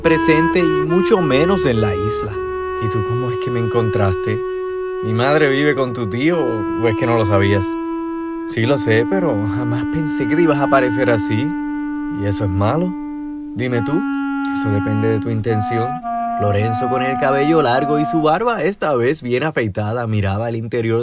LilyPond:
\new Staff \with { instrumentName = "clarinet" } { \time 4/4 \tempo 4 = 105 e'4 fis'8 f'8 fis'4 gis'4 | fis'1~ | fis'2. e'4~ | e'2. d'4~ |
d'1~ | d'1 | cis'2. b4 | ais4 b2 ais4 | }